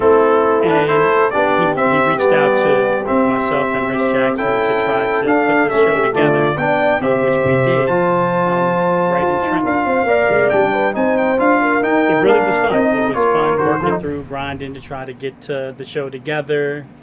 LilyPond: <<
  \new Staff \with { instrumentName = "trumpet" } { \time 4/4 \tempo 4 = 137 a'4. b'8 c''4 d''4 | e''4 d''2 e''4~ | e''2 g''2 | f''4 e''4 d''4 g''4 |
e''2 a''2~ | a''2 f''2 | g''4 gis''8 g''8 f''4 g''4 | f''4 dis''4 cis''4 c''4 | }
  \new Staff \with { instrumentName = "horn" } { \time 4/4 e'2 a'4 g'4~ | g'1~ | g'4 c''4 a'2~ | a'4. g'8 f'4 d''4 |
c''1~ | c''2 ais'8 c''8 d''4~ | d''8 b'8 c''4. ais'4.~ | ais'4. a'8 ais'4. a'8 | }
  \new Staff \with { instrumentName = "trombone" } { \time 4/4 c'4. d'8 e'4 d'4 | c'4 b2 c'4~ | c'4 g'4 e'2 | d'4 cis'4 a4 d'4 |
g'2 f'2~ | f'2. ais'4 | d'4 dis'4 f'4 dis'4 | d'4 dis'4 f'4 fis'8 f'16 dis'16 | }
  \new Staff \with { instrumentName = "tuba" } { \time 4/4 a2. b4 | c'4 g2 c'4~ | c'2 cis'2 | d'4 a4 d4 b4 |
c'4 c4 f2~ | f4 f'8 dis'8 d'8 c'8 ais8 gis8 | g4 c'4 d'4 dis'4 | ais4 c'4 ais4 dis8 f8 | }
>>